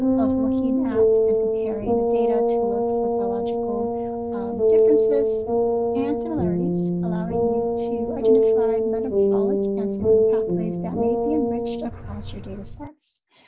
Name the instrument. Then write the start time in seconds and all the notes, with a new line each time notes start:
tuba
0.00 C4
0.91 A3
1.86 A#3
4.57 A3
5.46 A#3
6.38 F3
7.29 A#3
8.19 A3
9.10 G3
10.02 A3
10.47 F3
10.95 A#3